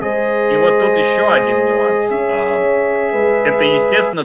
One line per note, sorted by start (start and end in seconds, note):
0.00 2.09 G#3
0.00 4.13 G#4
0.00 2.09 C5
0.00 2.08 D#5
2.10 3.12 C#4
2.10 3.11 C#5
2.10 4.13 E5
3.11 4.13 G#3
3.11 4.13 B4